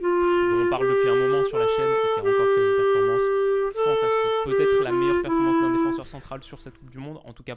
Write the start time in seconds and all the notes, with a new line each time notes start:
0.00 F4
0.76 G4
1.50 A4
2.22 G4
3.73 A4
4.47 G4
4.86 F4
5.24 E4